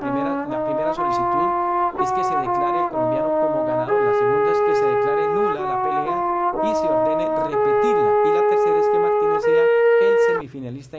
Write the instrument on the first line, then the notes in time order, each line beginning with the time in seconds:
trombone
0.00 C#4
0.48 D#4
0.96 F4
1.97 F#4
2.45 F4
2.92 D#4
3.87 G#4
5.57 F#4
6.05 F4
6.55 D#4
7.51 G#4
9.42 A#4